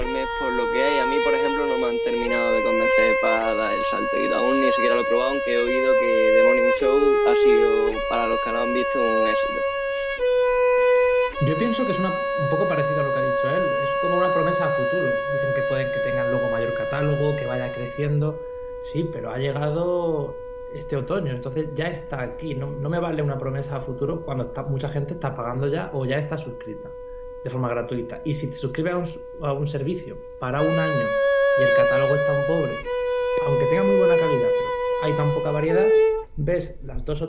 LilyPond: \new Staff \with { instrumentName = "violin" } { \time 4/4 \tempo 4 = 53 ais'2 c''4 cis''4~ | cis''4 c''4 gis'4 cis''4~ | cis''4 b'4 cis''2~ | cis''1 |
b'1~ | b'1~ | b'2. cis''4~ | cis''4 b'2~ b'8 a'8 | }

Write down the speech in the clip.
al mes por lo que hay, a mí, por ejemplo, no me han terminado de convencer para dar el salto. Y aún ni siquiera lo he probado, aunque he oído que The Morning Show ha sido, para los que lo han visto, un éxito. Yo pienso que es un poco parecido a lo que ha dicho él. Es como una promesa a futuro. Dicen que pueden que tengan luego mayor catálogo, que vaya creciendo. Sí, pero ha llegado este otoño, entonces ya está aquí. No, me vale una promesa a futuro cuando mucha gente está pagando ya o ya está suscrita de forma gratuita. Y si te suscribes a un, a un servicio para un año y el catálogo es tan pobre, aunque tenga muy buena calidad, pero hay tan poca variedad, ves las dos o